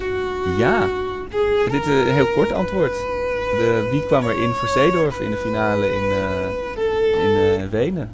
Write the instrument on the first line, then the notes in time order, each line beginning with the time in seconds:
violin
0.00 F#4
1.32 G#4
1.70 A#4
2.55 B4
4.21 C#5
5.10 B4
6.76 A4